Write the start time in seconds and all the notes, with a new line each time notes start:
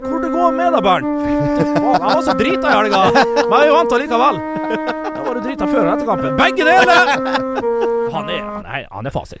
0.00 C4
0.99 D4
1.99 C4
3.01 A#3
4.04 D#4
5.57 D4
6.09 C4
6.58 B3
7.10 C4
7.60 A#3
8.12 G#3